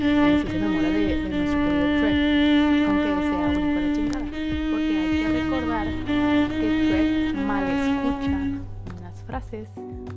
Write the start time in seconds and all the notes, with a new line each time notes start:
0.00 D4
0.47 D#4
1.30 D4
4.32 D#4
6.07 D4
6.49 D#4
7.33 C#4